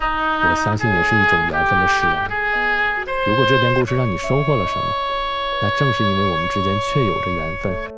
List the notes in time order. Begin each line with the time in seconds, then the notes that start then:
0.00 D#4
0.79 G#4
1.52 G4
2.29 G#4
3.07 C5
3.86 C#5